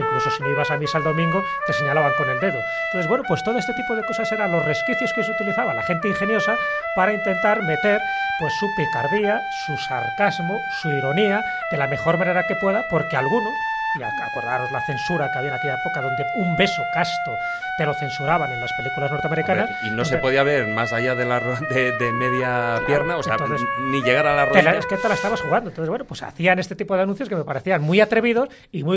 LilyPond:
\new Staff \with { instrumentName = "trumpet" } { \time 4/4 \tempo 4 = 75 a'8 b'8 cis''4 d''4 e''4 | fis''4 e''2~ e''8 d''8~ | d''8 e''4 fis''8 g''8 a''4 g''8~ | g''4. fis''4 e''4.~ |
e''8 a''4 gis''4. fis''4 | f''2 fis''2~ | fis''4 e''2 dis''8 cis''8 | b'4 cis''4 dis''4 b'4 | }